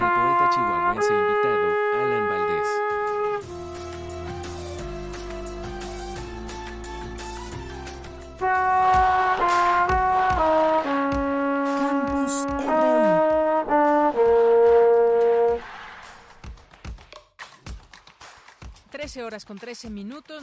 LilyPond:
\new Staff \with { instrumentName = "trombone" } { \time 4/4 \tempo 4 = 123 f'2 gis'2~ | gis'2. f'4~ | f'1~ | f'1~ |
f'4~ f'16 fis'2 f'8.~ | f'16 fis'4 dis'4 cis'4.~ cis'16~ | cis'2 dis'2 | d'4 ais2. | }